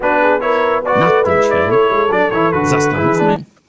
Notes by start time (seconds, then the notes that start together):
0.00 B3 D4 F#4 B4
0.21 G#4
0.40 E4 A#4 C#5
0.85 F#4 B4 D5
1.05 A3
1.24 G#3 E4 E5
1.49 D5
1.67 A3 A4 C#5
1.90 G#3
2.10 F#3 D4 D5
2.30 E3 E4 C#5
2.52 D3 F#4 B4
2.94 E3 E4 G#4
3.18 D4